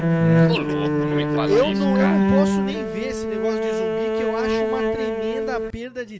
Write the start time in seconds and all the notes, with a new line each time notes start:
0.00 E3
0.55 D3
1.63 G3
2.72 A3